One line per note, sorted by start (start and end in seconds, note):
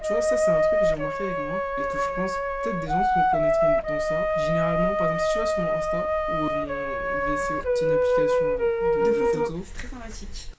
0.00 0.95 D#5
0.97 2.87 C#5
2.87 3.33 F#5
3.33 3.81 E5
3.83 6.67 D#5
6.67 7.62 C#5
7.64 8.58 B4
8.58 9.53 A#4